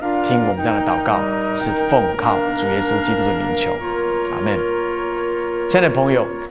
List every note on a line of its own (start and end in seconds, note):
0.00 0.55 D4
0.00 0.54 F4
0.00 6.49 A#4
0.00 0.55 F5
0.55 2.17 D#4
0.55 1.08 D#4
0.55 1.08 G5
1.08 1.62 G3
1.08 1.60 D#5
1.60 2.17 D#3
1.60 2.14 G5
2.17 6.49 A#3
2.17 3.79 D4
2.17 3.79 F5
3.79 6.49 F4
3.79 6.49 C#5